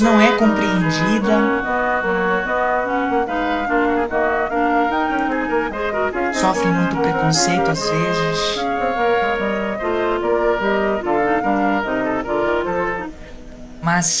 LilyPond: <<
  \new Staff \with { instrumentName = "flute" } { \time 4/4 \tempo 4 = 147 dis''2 b'4 cis''4 | dis''4 cis''4 dis''4 fis''4 | f''2 dis''4 f''4 | g''4 gis''4 dis''4 f''8 dis''8 |
gis''4 fis''4 f''4 dis''4~ | dis''4 f''2 dis''4~ | dis''4 d''4 dis''4 f''4~ | f''4 dis''4 d''4 c''4 | }
  \new Staff \with { instrumentName = "oboe" } { \time 4/4 b'4 ais'4 gis'4 fis'4~ | fis'1 | b'4 f'8 fis'16 gis'16 fis'4 ais'4~ | ais'4 gis'8 ais'8 c''8 ais'8 gis'4 |
cis''8 c''8 ais'4 gis'8 ais'8 c''4~ | c''4 cis''2. | c''4 ais'2 a'4 | ais'4. a'8 ais'4 a'4 | }
  \new Staff \with { instrumentName = "clarinet" } { \time 4/4 gis'4 dis'2 cis'4 | b4 fis4 b4 cis'4 | dis'4 d'4 ais4 d'4 | dis'2 gis'8 fis'8 f'8 dis'8 |
cis'4. dis'8 f'8 g'8 gis'4~ | gis'2 ais'2 | f'2 g'4 f'8 dis'8 | d'4 dis'4 f'4.~ f'16 dis'16 | }
  \new Staff \with { instrumentName = "bassoon" } { \time 4/4 gis4 g4 gis4 ais4 | b4 ais4 b4. ais8 | gis4 ais4 dis4 ais4 | dis'8 cis'8 c'8 ais8 gis4 cis'8 c'8 |
ais8 gis8 ais8 c'8 cis'4 gis4~ | gis4 cis'8 c'8 ais8 gis8 g4 | a4 ais4 g4 d4 | g4 c4 d8 dis8 f4 | }
>>